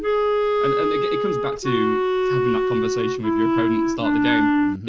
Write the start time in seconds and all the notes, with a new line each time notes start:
0.00 G#4
1.62 F#4
3.19 E4
3.98 D4